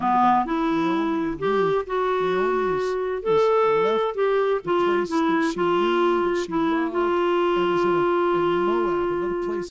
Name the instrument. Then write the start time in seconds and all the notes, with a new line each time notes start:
clarinet
0.00 B3
0.45 E4
1.38 G4
1.86 F#4
3.22 A4
4.14 G4
4.64 F4
5.07 E4
5.54 F4
6.47 E4
6.91 F4